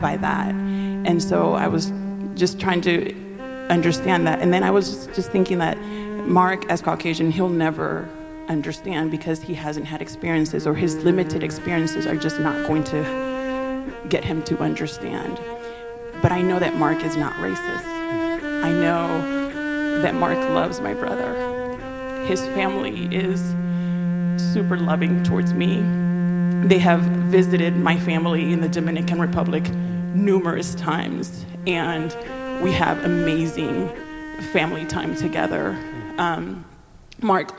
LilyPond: \new Staff \with { instrumentName = "cello" } { \time 4/4 \tempo 4 = 53 g2. c'4~ | c'8 ais8 gis4 dis'2~ | dis'4~ dis'16 dis4 dis'8 d'8 c'8.~ | c'16 ais2 e'4 f'8 e'16~ |
e'16 d'8 cis'8 d'8 c'8 b4 c'8.~ | c'16 f2.~ f8.~ | f1 | ais8 c'8 d'8 ais8 dis'2 | }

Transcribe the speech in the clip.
by that. And so I was just trying to understand that. And then I was just, thinking that Mark, as Caucasian, he'll never understand because he hasn't had experiences or his limited experiences are just not going to get him to understand. But I know that Mark is not racist. Hmm. I know that Mark loves my brother. Yeah. His family is super loving towards me. They have visited my family in the Dominican Republic hmm. numerous times, and we have amazing family time together. Um, Mark